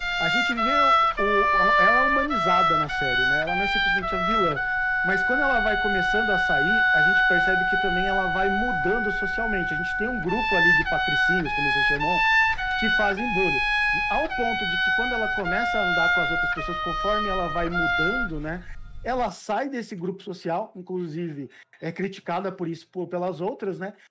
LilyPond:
\new Staff \with { instrumentName = "oboe" } { \time 4/4 \tempo 4 = 105 f''4 e''4 d''2 | e''4 fis''4 g''4 e''4 | fis''1~ | fis''1~ |
fis''2 a''4 fis''4 | gis''4 a''4 fis''4 gis''4~ | gis''4 fis''2 f''4~ | f''4 dis''2 f''4 | }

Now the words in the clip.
a gente vê o, o, ela é humanizada na série, né? Ela não é simplesmente a vilã. Mas quando ela vai começando a sair, a gente percebe que também ela vai mudando socialmente. A gente tem um grupo ali de patricinhos, como você chamou, que fazem bullying. Ao ponto de que quando ela começa a andar com as outras pessoas, conforme ela vai mudando, né? Ela sai desse grupo social, inclusive é criticada por isso por, pelas outras, né?